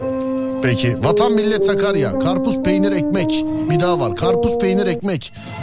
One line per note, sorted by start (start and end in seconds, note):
0.00 1.02 C4
1.02 1.54 G#3
1.56 2.09 G3
2.11 2.63 C4
2.63 3.15 D4
3.17 3.67 D#4
3.67 4.20 F4
4.20 4.99 A#3